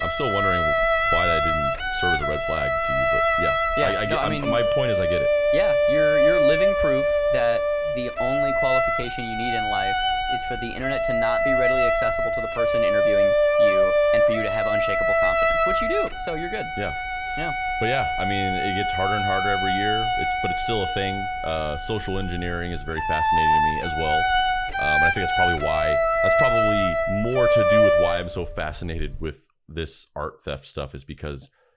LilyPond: \new Staff \with { instrumentName = "violin" } { \time 4/4 \tempo 4 = 68 e''2 fis''8 e''4.~ | e''4 d''2.~ | d''4~ d''16 e''4 fis''4.~ fis''16~ | fis''16 e''2 d''4.~ d''16~ |
d''16 e''2 fis''4.~ fis''16~ | fis''1~ | fis''2 a''4 fis''4 | g''8 fis''8 e''2 d''4 | }